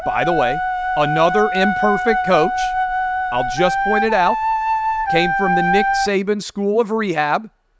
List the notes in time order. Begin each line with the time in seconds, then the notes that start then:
0.00 F#5
3.55 G5
4.07 A5
5.06 G5